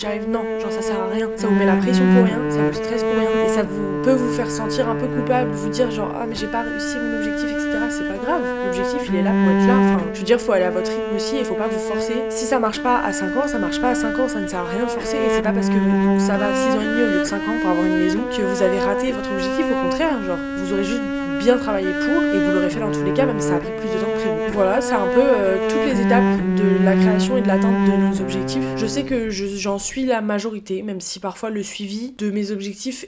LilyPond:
\new Staff \with { instrumentName = "cello" } { \time 4/4 \tempo 4 = 66 a4. g8 fis8 d8 a4 | d2. d'4~ | d'4 b4 g4 a4~ | a2 d'2 |
ais8 a8 g4 c'8 d'8 dis'4 | b4 c'4 cis'2 | d'4 d4 a4 b4 | a8 g8 fis4 g4 c4 | }